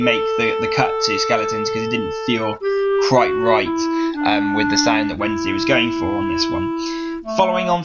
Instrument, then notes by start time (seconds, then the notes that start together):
clarinet
0.00 A4
2.61 G4
3.12 F#4
3.62 E4
4.13 D4
5.17 E4
7.23 A3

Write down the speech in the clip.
make the, the cut to Skeletons because it didn't feel quite right um, with the sound that Wednesday was going for on this one. Following on